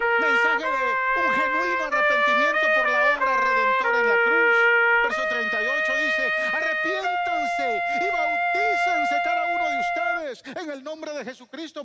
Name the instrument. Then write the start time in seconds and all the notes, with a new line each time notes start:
trumpet
0.00 A#4
0.63 C5
1.91 D5
2.53 D#5
2.84 D5
3.20 C5
3.84 A#4
5.09 D#5
7.02 F5